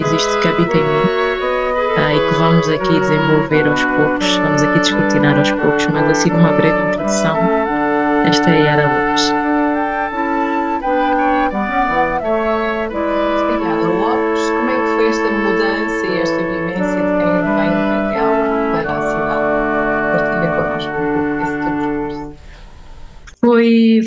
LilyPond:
<<
  \new Staff \with { instrumentName = "flute" } { \time 4/4 \tempo 4 = 86 e''2 dis''4 cis''4~ | cis''4 b'4 d''4 b'4 | a'4 d''4 e''4 fis''4~ | fis''2 g''8 a''4 g''8~ |
g''8 fis''4 e''4 d''4 cis''8~ | cis''1 | d''4 e''2 d''4~ | d''2 a'2 | }
  \new Staff \with { instrumentName = "oboe" } { \time 4/4 b'4 cis''4. b'4. | ais'4 fis'4 a'4. g'8 | fis'8 g'8 a'4 b'8 a'4.~ | a'2.~ a'8 b'8 |
cis''8 d''4 cis''4 b'4 a'8~ | a'1~ | a'4 b'4 a'8 e'8 fis'4~ | fis'1 | }
  \new Staff \with { instrumentName = "clarinet" } { \time 4/4 gis'4 fis'4. gis'16 a'16 gis'4 | fis'8 e'8 d'2.~ | d'2~ d'8 cis'8 d'4~ | d'2~ d'8 e'4 d'8~ |
d'8 b4 a4 e'4.~ | e'1 | d'2 cis'4 a4~ | a2 d'2 | }
  \new Staff \with { instrumentName = "bassoon" } { \time 4/4 gis4 ais4 b4 e4 | fis4 b,4 fis4 g4 | d8 e8 fis4 g8 a8 d4~ | d4. d'4 cis'4 b8~ |
b8 g16 cis'16 e8 a4 gis4 a8~ | a2. e4 | fis4 g4 a4 d4~ | d1 | }
>>